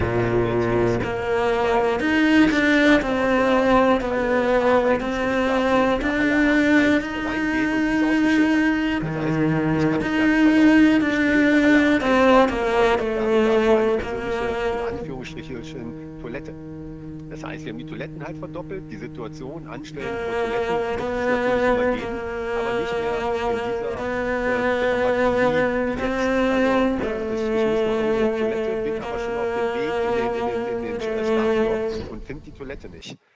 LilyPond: \new Staff \with { instrumentName = "cello" } { \time 4/4 \tempo 4 = 60 ais,4 ais4 dis'8 d'8 c'4 | b4 c'4 d'4 dis'4~ | dis'4 dis4 dis'4 d'4 | c'8 ais8 a4 ais4 dis4~ |
dis1 | ais4 b4 ais2 | b2 c'4 a4~ | a4 ais2 a4 | }